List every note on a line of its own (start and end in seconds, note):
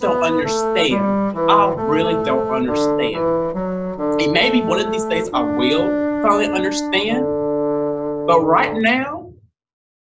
0.00 0.43 B3
0.43 0.87 A3
0.90 1.33 G3
1.33 1.76 E3
1.76 2.64 A3
2.66 3.10 D3
3.12 3.53 E3
3.53 3.97 F#3
3.97 4.38 D3
4.38 5.26 A3
5.31 7.06 D4
7.06 8.81 D3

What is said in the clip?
don't understand. I really don't understand. And maybe one of these days I will finally understand. But right now,